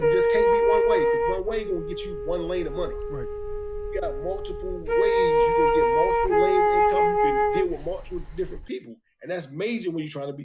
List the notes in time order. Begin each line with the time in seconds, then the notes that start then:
0.00 A#4
1.39 G#4
4.87 A#4
6.28 G#4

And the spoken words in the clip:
You just can't be one way because one way gonna get you one lane of money. Right. You got multiple ways you can get multiple lanes of income. You can deal with multiple different people, and that's major when you're trying to be